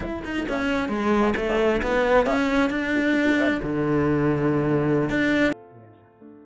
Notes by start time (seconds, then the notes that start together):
0.00 E4
0.24 D#4
0.49 C#4
0.89 G#3
1.36 A3
1.82 B3
2.26 C#4
2.70 D4
3.62 D3
5.09 D4